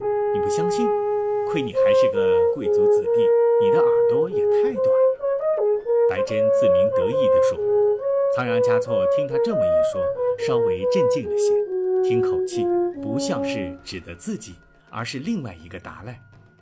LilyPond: \new Staff \with { instrumentName = "horn" } { \time 4/4 \tempo 4 = 139 gis'1 | c''4 ais'4 gis'4 ais'4~ | ais'2 gis'4 c''4 | cis''8 dis''8 gis'8 ais'8. c''16 cis''4. |
c''16 ais'16 c''4 gis'4 cis''4 b'8~ | b'8 cis''4 ais'8 dis''4 cis''8 b'8 | ais'4 b'4 gis'4 fis'4~ | fis'4 f'4 cis'2 | }